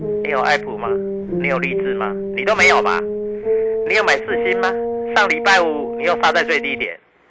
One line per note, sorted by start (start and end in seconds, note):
0.00 0.84 G#3
0.84 1.27 G3
1.31 1.69 F3
1.69 2.55 G3
2.57 3.42 G#3
3.42 4.28 A3
4.29 6.84 A#3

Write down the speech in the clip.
你有爱普吗？你有立志吗？你都没有吧？你有买四星吗？上礼拜五你又杀在最低点，